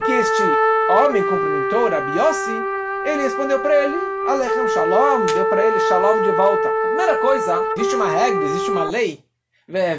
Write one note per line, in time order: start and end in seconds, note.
0.01 1.10 A4
1.10 4.43 G4
4.45 7.77 A4
7.77 8.88 G4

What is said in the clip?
que este homem cumprimentou Rabi Yossi, ele respondeu para ele, Alechem Shalom, deu para ele Shalom de volta. Primeira coisa, existe uma regra, existe uma lei.